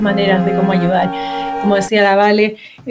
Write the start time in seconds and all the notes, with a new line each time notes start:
0.00 F3 C4 G#4 F5
0.94 A#3 C#4 A#4 G5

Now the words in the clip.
maneras de cómo ayudar. Como decía la Vale,